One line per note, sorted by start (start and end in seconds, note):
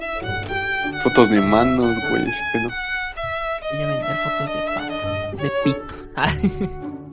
0.00 0.22 E5
0.22 0.45 F#5
0.48 0.92 G5
0.92 1.34 F#5
1.34 1.79 E5
1.82 2.26 F#5
2.26 2.68 G#5
2.68 3.13 F#5
3.16 3.60 E5
3.61 4.02 D#5
4.02 4.47 E5
4.47 4.68 D#5
4.68 4.79 E5
4.79 4.89 F#5
4.89 5.33 D#5
5.38 5.83 C#5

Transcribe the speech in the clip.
Fotos de manos, güey, ese pedo. Voy a vender fotos de pata. De pito.